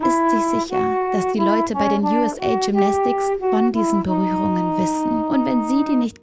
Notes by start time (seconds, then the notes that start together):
0.00 E4
0.68 F#4
1.35 E4
1.71 C#4
2.00 D4
2.37 F#4
2.70 G4
3.37 F#4
3.71 E4
4.04 D#4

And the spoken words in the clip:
ist sich sicher, dass die Leute bei den USA Gymnastics von diesen Berührungen wissen. Und wenn sie die nicht